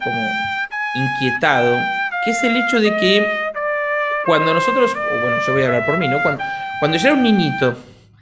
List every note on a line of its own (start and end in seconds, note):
0.00 0.69 G5
0.70 1.41 G#5
1.43 2.11 G5
2.11 2.81 F5
2.83 3.54 D#5
3.54 4.24 D5
4.24 4.94 C5
4.94 5.65 D5
5.66 6.00 E5
6.00 6.35 F5
6.38 7.76 G5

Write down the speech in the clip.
como inquietado, que es el hecho de que cuando nosotros, o bueno, yo voy a hablar por mí, ¿no? Cuando, cuando yo era un niñito